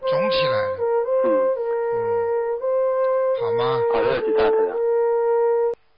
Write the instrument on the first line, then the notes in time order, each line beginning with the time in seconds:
horn
0.01 C5
0.78 A#4
1.04 C5
1.56 A#4
2.60 C5
3.38 A#4
4.18 A4
4.70 A#4